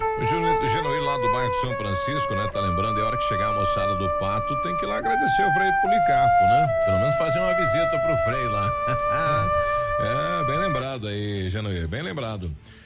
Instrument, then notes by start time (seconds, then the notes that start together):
flute
0.00 A4
0.82 B4
1.68 C#5
2.52 D5
5.02 G5
5.85 F5
6.66 E5
8.31 D5